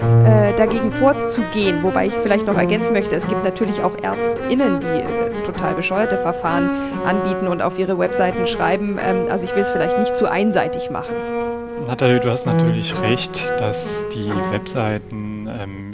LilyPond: \new Staff \with { instrumentName = "double bass" } { \time 4/4 \tempo 4 = 130 ais,4 ais8 c'8 d'8 ais8 dis'8 d'8 | c'8 ais8 a8 f8 ais8 gis8 fis4 | gis4 ais8 c'8 cis'8 b8 ais8 gis8 | fis4 b4 cis'4 fis4~ |
fis4. b8 ais8 gis4 ais8~ | ais8 b2.~ b8 | ais2 b4 e4 | fis4 b4 gis4 fis4 | }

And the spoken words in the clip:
äh, dagegen vorzugehen? Wobei ich vielleicht noch ergänzen möchte, es gibt natürlich auch ÄrztInnen, die äh, total bescheuerte Verfahren anbieten und auf ihre Webseiten schreiben. Ähm, also ich will es vielleicht nicht zu einseitig machen. Nathalie, du hast natürlich recht, dass die Webseiten ähm,